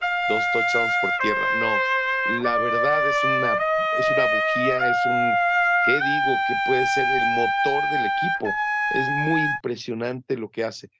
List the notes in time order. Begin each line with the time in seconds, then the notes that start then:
0.01 F5
1.19 C5
2.43 D5
3.58 D#5
4.79 F5
5.99 G5
8.43 G#5